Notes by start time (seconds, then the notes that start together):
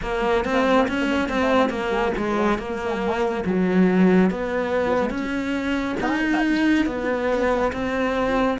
0.02 A#3
0.44 C4
0.88 C#4
1.29 C4
1.69 A#3
2.17 G#3
2.58 A#3
3.45 F#3
4.30 B3
5.10 C#4
6.00 D#4
6.86 B3
7.72 C4